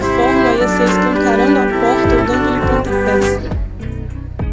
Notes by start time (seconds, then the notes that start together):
0.00 C3 E4 G4 C5
0.54 F#3 D4 A4 D5
0.87 C5
1.12 G3 G4 B4
1.70 C3 E4 A4
2.27 D3 D4 F#4
2.58 C4
2.85 G3 B3 G4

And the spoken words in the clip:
forma, ia ser escancarando a porta ou dando-lhe pontapés.